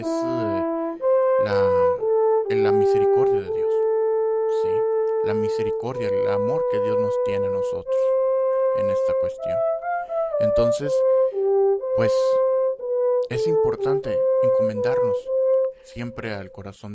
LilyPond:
\new Staff \with { instrumentName = "horn" } { \time 4/4 \tempo 4 = 122 e'2 c''4 b'4 | a'4 g'2 a'4~ | a'1 | b'1 |
c''2. e''4 | f''8 e''8 d''4 c''4 g'4 | c''2 b'4 a'4 | g'8 c''4. b'4 c''4 | }